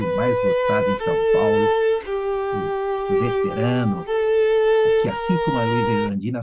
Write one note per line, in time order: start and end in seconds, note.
0.00 0.99 B4
0.99 2.01 A4
2.05 4.06 G4
4.06 5.08 A4
5.08 6.09 A#4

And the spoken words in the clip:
o mais votado em São Paulo, o veterano, que assim como a Luísa Irlandina,